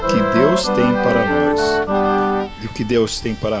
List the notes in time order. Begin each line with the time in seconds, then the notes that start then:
0.00 E3 G3 E4 C5
0.30 F#3 A3
0.62 G3 B3 D4 B4
0.75 C4
0.93 B3 G4
1.07 C4
1.25 D3 D4 A4
1.54 A3 F#4
1.85 G3 B3 D4 G4